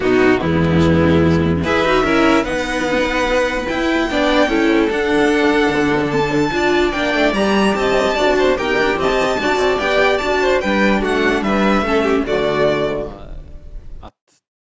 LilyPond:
<<
  \new Staff \with { instrumentName = "violin" } { \time 4/4 \tempo 4 = 147 fis'4 e'2. | e''2 fis''2~ | fis''4 g''2. | fis''2. a''4~ |
a''4 g''4 ais''4 a''4~ | a''4 g''4 a''2 | g''4 a''4 g''4 fis''4 | e''2 d''2 | }
  \new Staff \with { instrumentName = "violin" } { \time 4/4 dis'4 b2. | b'4 ais'4 b'2~ | b'2 d''4 a'4~ | a'1 |
d''2. dis''4 | d''8 c''8 ais'4 dis''4 d''4~ | d''4. c''8 b'4 fis'4 | b'4 a'8 g'8 fis'2 | }
  \new Staff \with { instrumentName = "viola" } { \time 4/4 b4 gis2. | gis'8 fis'8 e'4 dis'2~ | dis'4 e'4 d'4 e'4 | d'1 |
f'4 d'4 g'2 | fis'4 g'2 fis'4 | g'4 fis'4 d'2~ | d'4 cis'4 a2 | }
  \new Staff \with { instrumentName = "cello" } { \time 4/4 b,4 e,2. | e'8 dis'8 cis'4 b2~ | b4 e'4 b4 cis'4 | d'2 d2 |
d'4 ais8 a8 g4 c'4 | d'4 dis'8 d'8 c'4 d'8 c'8 | b4 d'4 g4 a4 | g4 a4 d2 | }
>>